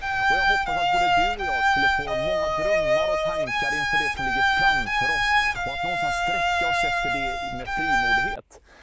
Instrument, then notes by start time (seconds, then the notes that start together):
violin
0.00 G5
0.66 F5
1.38 G5
2.07 D#5
3.46 G#5
4.16 G5
4.86 G#5
5.55 F5
7.66 G5